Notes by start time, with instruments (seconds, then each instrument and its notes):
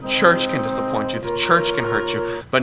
0.00 bassoon G#3, clarinet C4, oboe D#4, flute C5
1.20 bassoon A#3, clarinet F4, oboe A#4, flute C#5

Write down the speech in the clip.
church can disappoint you, the church can hurt you, but